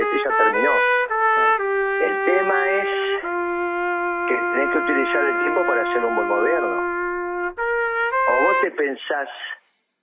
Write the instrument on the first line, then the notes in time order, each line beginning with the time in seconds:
trumpet
0.00 G#4
0.28 A4
0.53 B4
1.09 A4
1.58 G4
3.23 F4
7.57 A#4
8.11 C5